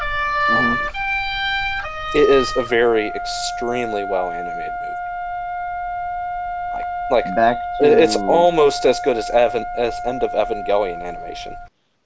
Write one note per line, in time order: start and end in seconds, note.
0.00 0.90 D5
0.94 1.83 G5
1.83 2.69 D#5
2.69 11.65 F5